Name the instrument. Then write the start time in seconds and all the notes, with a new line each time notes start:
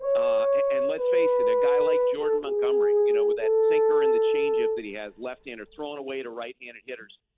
horn
0.00 C#5
0.97 B4
2.18 A4
2.44 G#4
3.39 A4